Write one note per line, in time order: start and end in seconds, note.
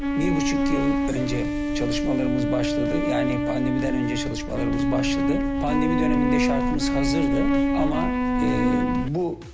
0.00 1.13 C#4
1.14 4.53 D4
4.55 5.67 C#4
5.67 6.79 B3
6.79 7.92 C#4
7.92 9.06 B3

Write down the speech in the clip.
bir buçuk yıl önce çalışmalarımız başladı. Yani pandemiden önce çalışmalarımız başladı. Pandemi döneminde şarkımız hazırdı ama e, bu